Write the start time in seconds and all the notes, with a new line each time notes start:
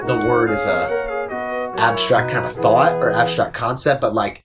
0.00 D#4 F#4 A#4 F#5
0.27 C5
0.45 C#4 G#4 C#5 F5
0.65 B3
0.87 A#3 A#4 F#5
1.07 G#4 F5
1.28 B3 F#4 B4 D#5
1.73 F#3 A#4 C#5
1.92 E4
2.12 B2 D#4 F#4 B4
2.55 E3 B3 E4 G#4